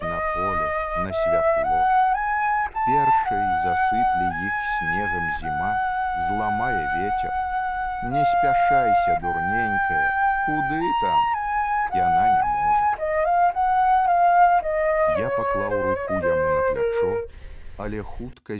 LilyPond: \new Staff \with { instrumentName = "flute" } { \time 4/4 \tempo 4 = 111 dis''2 e''4 fis''4 | gis''4 a''4 fis''2 | gis''2 fis''2~ | fis''2. f''4~ |
f''4 g''2. | ais''4 gis''4 fis''4 gis''4 | dis''8 f''8 fis''4 f''4 dis''4 | cis''4 c''8 cis''16 dis''16 c''4 ais'4 | }